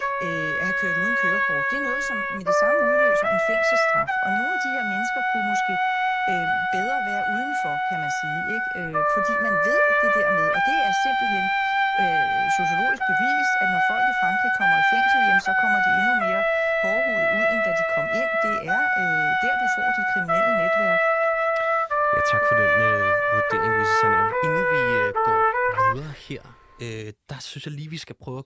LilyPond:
\new Staff \with { instrumentName = "trumpet" } { \time 4/4 \tempo 4 = 74 cis''2. d''4 | e''4 fis''2.~ | fis''2. d''4~ | d''4 g''2. |
fis''2 g''4 fis''4 | e''2. fis''4~ | fis''4 e''2 d''4~ | d''4 a'4 b'4 a'8 b'16 c''16 | }